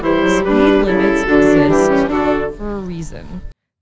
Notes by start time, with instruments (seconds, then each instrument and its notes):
0.00 bassoon E3, viola G3, violin E4, oboe C5
0.23 bassoon F#3
0.44 bassoon G3, violin D4, oboe B4
0.86 bassoon C#3, violin E4, oboe A4
1.26 bassoon D3, viola F#3, violin D4
1.66 bassoon E3, viola G3, oboe G4
1.88 violin C#4
2.08 bassoon D3, viola D4, violin F#4, oboe A4